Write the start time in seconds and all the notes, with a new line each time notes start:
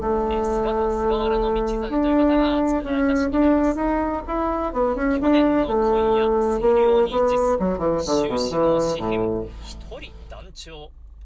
0.00 A3
1.89 D4
2.83 C#4
3.31 D4
3.75 D#4
4.27 E4
4.73 B3
4.95 C#4
5.20 D4
5.67 A3
6.60 A#3
7.11 B3
7.59 F#3
7.78 E3
8.06 D3
8.27 B2
8.50 E3
8.97 A2